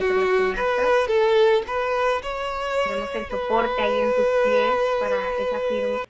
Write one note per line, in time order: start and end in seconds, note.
0.00 0.55 F#4
0.56 1.07 B4
1.07 1.62 A4
1.67 2.22 B4
2.22 3.29 C#5
3.29 6.05 B4